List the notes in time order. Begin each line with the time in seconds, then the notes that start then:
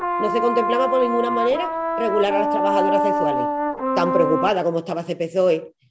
0.00 F4
1.53 E4
2.27 D4
3.78 C4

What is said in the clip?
no se contemplaba por ninguna manera regular a las trabajadoras sexuales. Tan preocupada como estaba ese PSOE